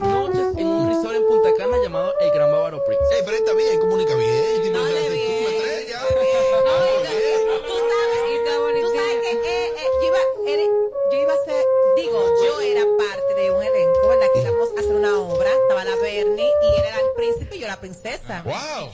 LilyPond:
\new Staff \with { instrumentName = "horn" } { \time 4/4 \tempo 4 = 110 g'8 fis'8 e'4 a'4 b'8 cis''8 | d''4 cis''4 a'2~ | a'2. c''4~ | c''4 a'4 ais'2~ |
ais'2 c''4 gis'4 | cis''4 c''4 ais'4 gis'4 | cis''4 c''4. ais'8 gis'4 | c''4 ais'8 gis'8 d''4 c''8 ais'8 | }